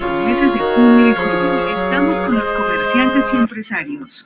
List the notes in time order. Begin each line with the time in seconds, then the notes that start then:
0.00 C#3 F4 C#5 F5
0.56 D#3 F#4
1.15 F3 G#4
1.74 F#3
2.31 G#3 C5 D#5